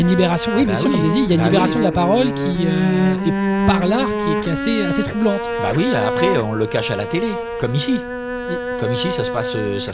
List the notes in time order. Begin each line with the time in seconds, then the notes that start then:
0.01 B3
0.32 A#3
0.65 G#3
1.29 D#3
1.92 C#3
2.54 F#3
3.18 G3
3.83 G#3
4.44 C#4
5.10 A#3
5.75 B3
6.40 A#3
7.65 B3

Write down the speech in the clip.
une libération, oui, Ah bien bah sûr, comme Daisy, il y a une Bah libération oui. de la parole qui euh, est par l'art qui est, qui est assez, assez troublante. Bah oui, après on le cache à la télé, comme ici. Mm. Comme ici, ça se passe, euh, ça